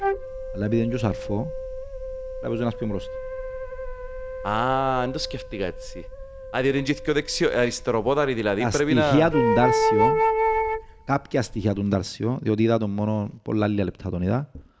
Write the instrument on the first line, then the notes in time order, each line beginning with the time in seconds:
flute
0.00 G4
0.12 C5
9.31 A#4
9.59 A4